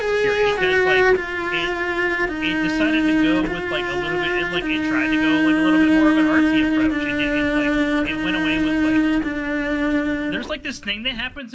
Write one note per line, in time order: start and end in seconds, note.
0.00 0.57 G#4
0.57 1.14 F#4
1.15 2.28 F4
2.28 3.44 D#4
3.46 4.61 F4
4.61 6.90 D#4
6.90 8.06 D4
8.06 9.22 D#4
9.23 10.38 D4